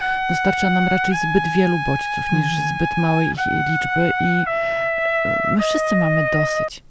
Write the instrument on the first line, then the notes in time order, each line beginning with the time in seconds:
trumpet
0.00 F#5
1.11 G#5
3.36 F#5
4.46 E5
5.58 D#5